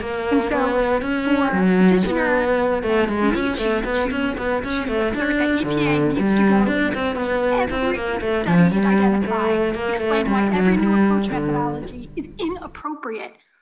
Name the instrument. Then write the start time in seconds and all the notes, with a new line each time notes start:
cello
0.00 A#3
0.52 B3
1.01 C#4
1.52 F#3
2.06 B3
2.83 A3
3.08 G#3
3.34 C#4
3.57 A3
3.84 B3
4.10 C#4
4.37 B3
4.63 C#4
4.87 A3
5.14 D4
5.63 D3
6.18 G3
6.67 D4
6.94 C4
7.16 B3
7.70 C4
7.95 A#3
8.21 A3
8.46 F3
8.70 G3
9.26 A3
9.74 A#3
10.00 A3
10.26 G3
10.52 F#3
10.78 G3
11.31 D3